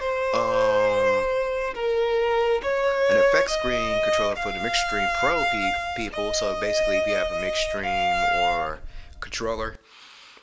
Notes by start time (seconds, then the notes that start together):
0.00 C5
1.74 A#4
2.62 C#5
3.47 D#5
4.35 F5
6.12 D#5
7.82 F5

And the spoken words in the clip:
um, an effect screen controller for the Mixstream Pro people. So basically, if you have a Mixstream or controller,